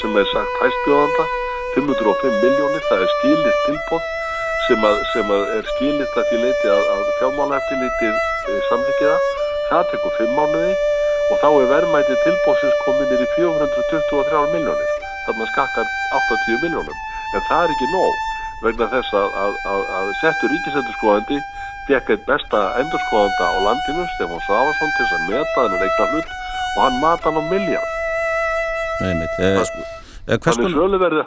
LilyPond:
\new Staff \with { instrumentName = "violin" } { \time 4/4 \tempo 4 = 64 b'2 cis''4 d''4 | e''2 d''2 | e''4 cis''4 d''2~ | d''1 |
g''2 a''2 | g''1 | fis''2 g''4 e''4 | fis''4 e''2. | }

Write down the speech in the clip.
sem er sagt hæstbjóðanda 505 miljónir, það er skilist tilbóð sem, að, sem að er skilist að því leiti að, að fjármála eftir leitið samþykkiða það tekur 5 mánuði og þá er verðmætið tilbóðsins kominir í 423 miljónir. Þannig að skakkar 80 miljónum. En það er ekki nóg vegna þess að, að, að, að settur ríkisendurskóðandi fekk eitt besta endurskóðanda á landinu, Stefán Savarsson, til þess að meta þennan eignar hlut og hann mata hann á miljard. Eh, sko, eh, Þannig sölu verði